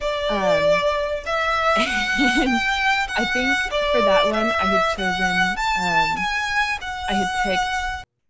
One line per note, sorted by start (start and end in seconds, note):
0.00 1.24 D5
1.25 1.86 E5
1.86 2.45 F#5
2.45 3.07 G5
3.08 3.69 F#5
3.70 4.32 D5
4.33 4.95 E5
4.97 5.56 F#5
5.56 6.16 A5
6.16 6.78 G#5
6.81 8.04 F#5